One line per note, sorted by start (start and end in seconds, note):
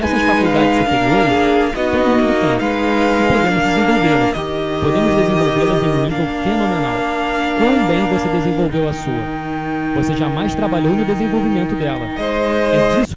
0.00 0.85 G#3
0.00 0.85 D#4
0.00 0.87 B4
0.00 0.44 G#5
0.44 1.75 F5
0.85 1.72 A#3
0.85 1.72 D4
0.85 1.28 A#4
1.28 1.72 G#4
1.75 2.19 B3
1.75 3.47 D#4
1.75 2.61 F#4
1.75 2.59 D#5
2.19 2.60 A#3
2.59 3.47 G#3
2.59 3.48 B4
2.59 4.32 F5
3.47 4.34 A#3
3.47 4.34 D4
3.47 12.17 A#4
4.32 6.07 D#3
4.32 6.09 G4
4.32 6.06 D#5
6.07 8.68 A#3
6.07 8.69 D4
6.07 8.71 F5
8.69 12.17 D#3
8.69 13.05 D#4
8.69 12.16 G5
12.16 13.04 G#3
12.16 13.05 C5
12.16 13.03 D#5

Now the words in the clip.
essas faculdades superiores, todo mundo tem e podemos desenvolvê-las. Podemos desenvolvê-las em um nível fenomenal. Quão bem você desenvolveu a sua? Você jamais trabalhou no desenvolvimento dela. É disso